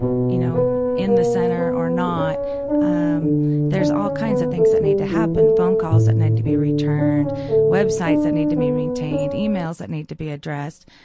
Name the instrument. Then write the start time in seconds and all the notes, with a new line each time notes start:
tuba
0.00 B2
0.54 B3
1.06 A#3
1.57 B3
2.16 C#4
2.68 D4
3.20 D3
3.77 D4
4.02 C#4
4.28 B3
4.56 A3
4.82 G3
5.10 E3
5.34 A3
5.90 A2
6.45 D3
6.98 D4
7.22 C#4
7.49 A3
8.05 D4
8.56 B3
9.10 C#4